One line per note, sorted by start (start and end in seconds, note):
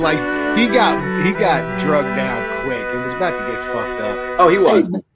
0.00 0.31 B3
0.00 0.64 D4
0.00 0.67 F#4
0.00 1.34 B4
0.33 0.67 A3
0.64 0.98 G3
0.64 0.98 E4
0.64 1.01 G4
0.98 1.31 F#3
0.98 1.32 F#4
0.98 1.33 A4
1.32 1.67 E3
1.32 2.65 G4
1.32 4.66 B4
1.32 2.67 E5
1.67 1.98 F#3
1.98 2.31 G3
2.32 2.65 A3
2.65 4.66 B3
2.65 4.65 F#4
2.65 4.66 D#5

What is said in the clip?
Like he got he got drugged down quick and was about to get fucked up. Oh, he was.